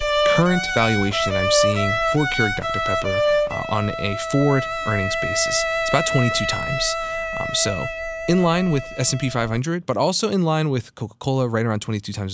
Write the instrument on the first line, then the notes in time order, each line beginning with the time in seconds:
violin
0.00 D5
0.45 F#5
1.12 E5
1.30 D5
1.75 E5
2.16 F#5
2.62 E5
3.04 D5
3.50 E5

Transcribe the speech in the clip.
current valuation that I'm seeing for Keurig Dr Pepper uh, on a forward earnings basis, it's about 22 times. Um, so in line with S&P 500, but also in line with Coca-Cola, right around 22 times